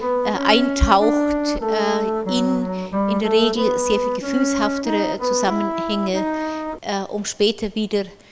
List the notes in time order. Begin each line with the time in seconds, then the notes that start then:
0.00 B3
0.33 C#4
0.99 D4
1.60 A3
2.24 F#3
2.91 G3
3.22 A3
3.55 B3
4.20 C#4
4.84 D#4
5.19 B3
5.46 E4
6.12 D#4